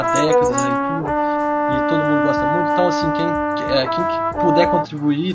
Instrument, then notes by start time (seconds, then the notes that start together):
trombone
0.01 E4
0.27 B3
0.50 C#4
1.06 D4
3.85 E4
4.35 D4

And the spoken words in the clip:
há décadas aí tudo. e todo mundo gosta muito. Então, assim, quem, é, quem puder contribuir